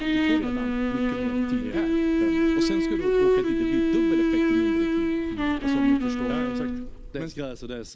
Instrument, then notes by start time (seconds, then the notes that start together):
viola
0.00 D#4
0.41 B3
1.73 E4
3.00 F#4
3.43 E4
5.37 D4
5.62 C#4
6.00 B3